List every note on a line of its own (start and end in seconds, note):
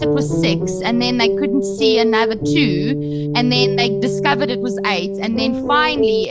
0.00 0.28 D3
0.29 0.59 E3
0.59 1.19 F#3
1.19 1.78 G3
1.78 2.37 A3
2.41 3.54 D3
3.54 5.32 G3
5.35 5.64 C4
5.65 5.95 B3
5.96 6.25 A3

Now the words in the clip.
it was six, and then they couldn't see another two. And then they discovered it was eight. And then finally,